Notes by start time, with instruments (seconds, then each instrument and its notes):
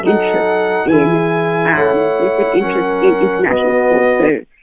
0.00 tuba F#3, trombone D#4, horn A4, trumpet F#5
0.88 tuba E3, trombone E4, horn G#4, trumpet G#5
1.74 tuba A3, horn C#5, trumpet F#5
2.59 tuba F#3, trombone C#4, horn A#4
3.45 trombone B3, tuba B3, horn F#4, trumpet D#5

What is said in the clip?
interest in um, vested interest in international sports. So